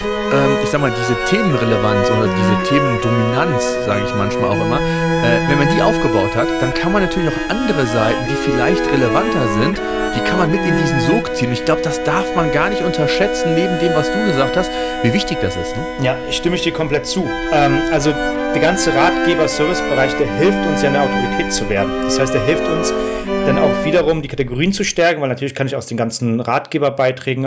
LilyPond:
<<
  \new Staff \with { instrumentName = "violin" } { \time 4/4 \tempo 4 = 80 dis''4 fis''4 dis''4 cis''4 | dis''2 gis''2~ | gis''8 fis''8 gis''2.~ | gis''4 fis''4 gis''4 fis''4~ |
fis''1~ | fis''2. g''4 | fis''8 g''4. fis''4 g''4~ | g''4 dis''2 d''4 | }
  \new Staff \with { instrumentName = "violin" } { \time 4/4 b'4 cis''4. b'8 ais'8 cis''8~ | cis''8 b'2.~ b'8~ | b'2 dis''4 gis'4 | cis''4 fis'8 b'2~ b'8~ |
b'1~ | b'1~ | b'4 c''2 b'4~ | b'4 g'4 fis'4 g'4 | }
  \new Staff \with { instrumentName = "viola" } { \time 4/4 gis'4 fis'2.~ | fis'2 e'2~ | e'2 dis'4 e'4~ | e'4 dis'4 e'4 dis'4~ |
dis'1~ | dis'2. e'4 | d'4 e'4 d'2~ | d'4 c'4 a4 b4 | }
  \new Staff \with { instrumentName = "cello" } { \time 4/4 gis4 ais4 b4 fis8 ais8 | b4 b,4 e2 | e'4. dis'8 cis'8 c'8 cis'8 b8 | a8 gis8 a8 gis8 fis8 e8 b4~ |
b1~ | b2. e'4 | b4 c'4 a4 g4~ | g4 c'2 g4 | }
>>